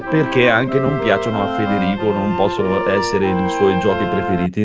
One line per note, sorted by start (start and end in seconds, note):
0.00 0.68 C3
0.00 0.66 E4
0.00 0.64 G4
0.00 0.68 C5
0.66 0.97 C4
0.66 1.28 G4
0.66 2.57 C5
0.66 1.31 E5
0.97 1.29 A#3
1.28 1.62 A3
1.28 1.91 C4
1.28 1.94 F5
1.64 1.95 G3
1.96 2.55 F3
1.96 3.19 F4
1.96 2.60 A5
2.55 3.83 A#3
2.55 3.20 D5
2.55 3.22 A#5
3.19 3.83 E4
3.19 4.46 C5
3.19 3.85 G5
3.86 4.46 A3
3.86 4.46 F4
3.86 4.46 F5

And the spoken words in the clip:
perché anche non piacciono a Federico, non possono essere i suoi giochi preferiti.